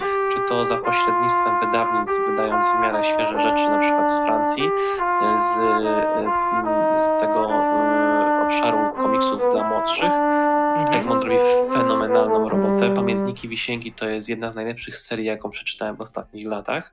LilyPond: \new Staff \with { instrumentName = "trombone" } { \time 4/4 \tempo 4 = 144 g'2 f'2~ | f'4 g'4 f'4 dis'4 | d'2. g'4 | f'2 dis'4 f'4 |
dis'2 d'2~ | d'4. c'4 b8 e'4 | d'2~ d'8 c'8 b4 | c'4 b8 a8 g2 | }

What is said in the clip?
czy to za pośrednictwem wydawnictw, wydając w miarę świeże rzeczy, na przykład z Francji, y, z, y, z tego y, obszaru komiksów dla młodszych. Mhm. Egmont robi fenomenalną robotę. Pamiętniki Wisienki to jest jedna z najlepszych serii, jaką przeczytałem w ostatnich latach.